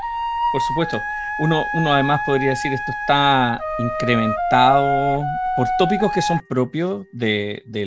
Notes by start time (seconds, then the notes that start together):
0.00 A#5
0.79 G#5
3.59 D#5
4.36 F5
5.19 F#5
5.99 G#5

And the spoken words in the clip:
Por supuesto. Uno, uno además podría decir esto está incrementado por tópicos que son propios de, de,